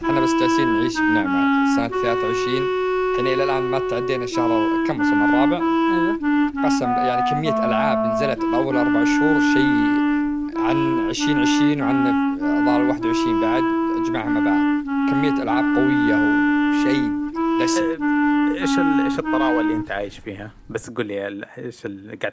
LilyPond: \new Staff \with { instrumentName = "clarinet" } { \time 4/4 \tempo 4 = 97 e'4. dis'8 cis'4 fis'4~ | fis'2. e'4 | d'4 e'4 d'8 cis'8 b4 | a4. e'8 d'2~ |
d'4 e'4 d'4 cis'4 | d'4 e'2 d'4 | cis'4 d'2. | e'4 d'4 cis'4 dis'4 | }